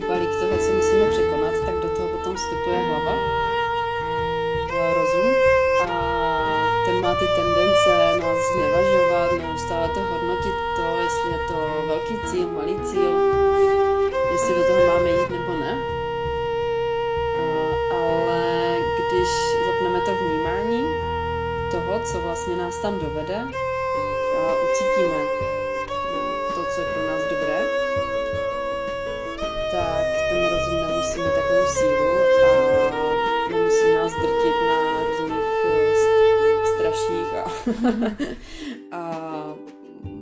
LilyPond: \new Staff \with { instrumentName = "violin" } { \time 4/4 \tempo 4 = 51 a'2 ais'2 | c''4 ais'4 d''4 c''4 | ais'2~ ais'8 gis'8 g'4 | c''4 ais'2.~ |
ais'1 | c''2 cis''2~ | cis''4 dis''4. cis''8 c''4 | ais'8 a'8 ais'4 a'2 | }